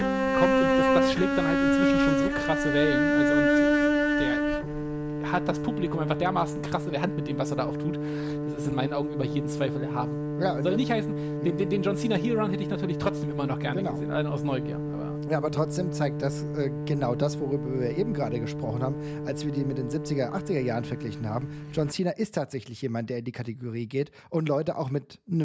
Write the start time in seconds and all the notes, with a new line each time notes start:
0.00 C4
1.17 C#4
2.30 D4
4.62 D3